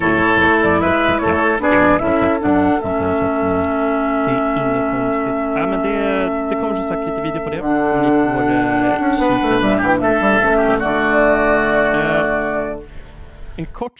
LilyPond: <<
  \new Staff \with { instrumentName = "flute" } { \time 4/4 \tempo 4 = 150 cis''4. d''8 e''4 cis''4 | d''4 e''4 fis''4 e''4~ | e''1~ | e''1~ |
e''2. fis''4~ | fis''1 | e''8 fis''16 g''16 e''2 d''4~ | d''1 | }
  \new Staff \with { instrumentName = "oboe" } { \time 4/4 a'2 b'4 a'4 | gis'4 a'2.~ | a'1~ | a'1~ |
a'1~ | a'2. b'4~ | b'8 g'8 a'4. g'8 fis'4~ | fis'1 | }
  \new Staff \with { instrumentName = "clarinet" } { \time 4/4 e'1 | d'4 e'4 d'4 cis'4~ | cis'1~ | cis'1~ |
cis'2. d'4~ | d'1~ | d'2 cis'4 a4~ | a1 | }
  \new Staff \with { instrumentName = "bassoon" } { \time 4/4 a,4 a4 gis4 a4 | b4 cis'4 d'4 a4~ | a1~ | a1~ |
a2. d4~ | d2 d'8 cis'8 b8 a8 | g8 e8 a8 g8 a4 d4~ | d1 | }
>>